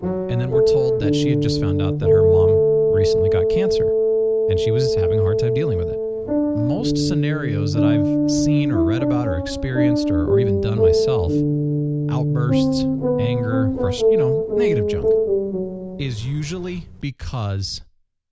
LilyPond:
\new Staff \with { instrumentName = "tuba" } { \time 4/4 \tempo 4 = 120 fis4 a4 d2 | a1~ | a1~ | a8 d'4 d2 d'8~ |
d'4. e'8 d'8 cis'4 d'8~ | d'8 g4 a4 d4.~ | d4 c'4 b4 c'8 b8 | a4 gis4 a8 g8 fis4 | }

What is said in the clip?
And then we're told that she had just found out that her mom recently got cancer and she was having a hard time dealing with it. Most scenarios that I've seen or read about or experienced or, or even done myself, outbursts, anger, frust- you know, negative junk, is usually because